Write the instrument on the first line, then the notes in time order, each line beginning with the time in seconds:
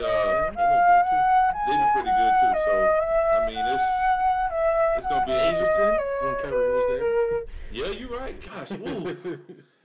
flute
0.00 D#5
0.55 F5
1.02 F#5
1.53 G#5
2.04 F#5
2.53 D#5
3.00 E5
3.53 F#5
4.50 E5
5.01 F#5
5.27 E5
5.52 D#5
5.98 C#5
6.50 B4
6.98 A#4